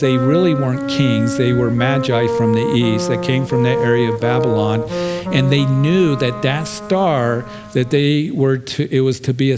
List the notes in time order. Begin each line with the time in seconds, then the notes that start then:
0.00 C4
0.70 C#4
1.76 C4
2.09 A#3
2.79 F3
3.49 A#3
4.19 D#3
4.88 F3
5.24 F#3
5.56 G#3